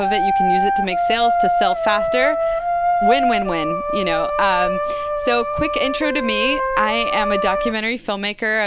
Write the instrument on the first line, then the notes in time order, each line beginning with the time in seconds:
flute
0.00 G5
0.88 F5
1.74 E5
2.59 F5
3.44 D5
6.00 C5
6.86 D5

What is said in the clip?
of it, you can use it to make sales to sell faster. Win, win, win. You know. Um, so, quick intro to me. I am a documentary filmmaker.